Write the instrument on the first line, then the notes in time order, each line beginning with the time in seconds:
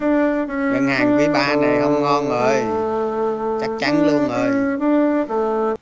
bassoon
0.00 D4
0.47 C#4
0.97 D4
1.45 D3
2.37 A3
3.84 D4
4.31 C#4
4.78 D4
5.28 A3